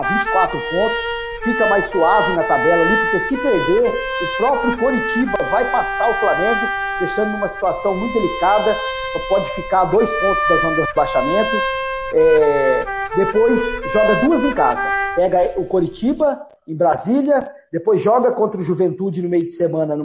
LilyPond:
\new Staff \with { instrumentName = "oboe" } { \time 4/4 \tempo 4 = 126 g'8 a'8 ais'2 a'4 | ais'4 a'2 b'4 | c''4. ais'8 a'4 g'4~ | g'1 |
c''1~ | c''4 d''2 c''4~ | c''4. b'8 a'4 g'8 a'8 | b'4 c''4 b'8 a'8 g'4 | }